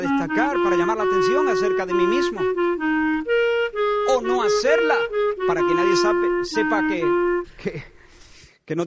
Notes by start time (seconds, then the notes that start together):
0.00 C#4
0.26 D#4
0.50 F4
0.96 F#4
1.87 F4
2.34 F#4
2.54 F4
2.76 D#4
3.25 A#4
3.72 G#4
4.21 F#4
4.39 G#4
4.63 A#4
5.10 G#4
5.37 F#4
5.55 F4
6.51 D#4
6.97 F4